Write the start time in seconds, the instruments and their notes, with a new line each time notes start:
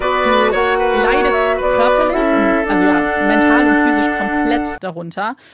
0.00 bassoon B3, clarinet F#4, oboe B4, flute D5
0.51 bassoon A#3, oboe C#5, flute F#5
0.78 oboe B4
1.09 oboe C#5
1.32 flute E5
1.56 bassoon B3, oboe B4, flute D5
2.11 bassoon C#4, clarinet E4, oboe A4, flute E5
2.64 bassoon D4, clarinet D4, flute F#5